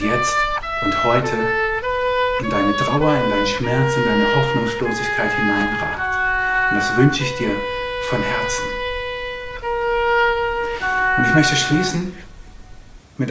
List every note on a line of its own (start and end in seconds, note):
0.00 0.60 D5
0.61 1.21 E5
1.22 1.82 A4
1.82 2.42 B4
2.42 3.00 C#5
3.00 3.60 B4
3.62 4.82 A#4
4.84 5.97 G#4
5.97 7.17 F#4
7.19 9.59 B4
9.62 10.80 A#4
10.80 12.00 F#4